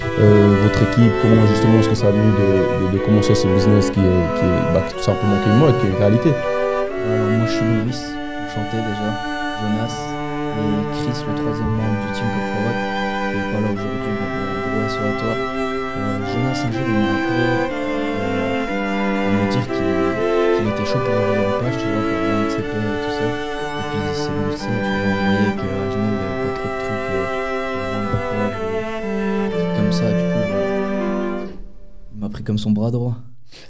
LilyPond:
<<
  \new Staff \with { instrumentName = "violin" } { \time 4/4 \tempo 4 = 61 e''2 dis''4 b'4 | e''4 fis''4 d''4 e''4 | fis''1 | g''2 e''2~ |
e''8 f''8 g''4 f''2 | e''4 d''4 e''4 fis''4~ | fis''4 g''4 e''2~ | e''2 d''2 | }
  \new Staff \with { instrumentName = "violin" } { \time 4/4 b'4 a'4 b'4 fis'4 | b'4 cis''4 b'4 a'4~ | a'1 | b'2 g'2~ |
g'4 c''2 b'4 | g'8 a'8 b'4 a'2~ | a'4 b'4 g'2~ | g'4 a'2 g'8 f'8 | }
  \new Staff \with { instrumentName = "viola" } { \time 4/4 g'4 fis'8 e'8 fis'4 dis'8 cis'8 | b4 fis'4. g'8 fis'8 e'8 | d'1~ | d'2 c'2~ |
c'8 d'8 e'4 d'8 c'8 d'4 | e'8 f'8 g'4 e'4 d'4~ | d'2 c'2~ | c'2. b4 | }
  \new Staff \with { instrumentName = "cello" } { \time 4/4 e'8 d'8 c'4 b4 a4 | gis4 ais4 b4 cis'4 | d'2 d2 | g2 c2~ |
c4 c'8 b8 a4 g4 | c'4 b4 cis'4 d'4 | d4 g4 c4 c'4~ | c'8 b8 a8 g8 f4 g4 | }
>>